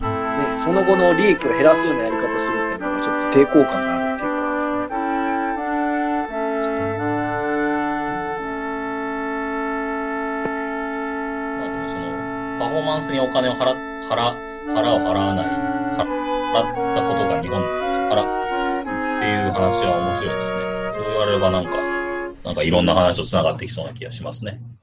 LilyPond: <<
  \new Staff \with { instrumentName = "flute" } { \time 4/4 \tempo 4 = 86 a'2 b'4 c''4 | d''4 e''4 d''4 g''4 | fis''4 e''4 fis''2 | e''1~ |
e''1~ | e''4 fis''2 gis''4 | fis''8 f''8 dis''8 f''8 fis''4 gis''8 fis''8 | f''4 dis''2 cis''4 | }
  \new Staff \with { instrumentName = "oboe" } { \time 4/4 e'4 a'4 gis'4 a'4 | g'2. a'4~ | a'1~ | a'1~ |
a'1~ | a'2. b'4 | cis''4 b'4 ais'4 gis'4 | cis''2 c''4 gis'4 | }
  \new Staff \with { instrumentName = "clarinet" } { \time 4/4 c'2 e'2 | d'4 c'4 d'4 e'4 | d'4 cis'4 d'2 | cis'1~ |
cis'1~ | cis'4 d'2. | cis'4 fis'4. f'8 dis'4 | f'4 ais'4 gis'8 fis'8 f'4 | }
  \new Staff \with { instrumentName = "bassoon" } { \time 4/4 a4 f4 e4 a4 | b4 c'4 b4 cis'4 | d'4 a4 d2 | a1~ |
a1~ | a4 d'4 cis'4 b4 | ais4 b8 cis'8 dis'8 cis'8 c'4 | ais8 gis8 fis4 gis4 cis4 | }
>>